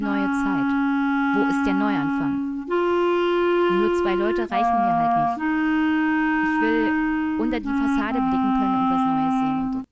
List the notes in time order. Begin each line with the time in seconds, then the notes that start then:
0.00 C#4
2.67 F4
4.49 A#3
5.36 D#4
7.61 C#4
8.06 C4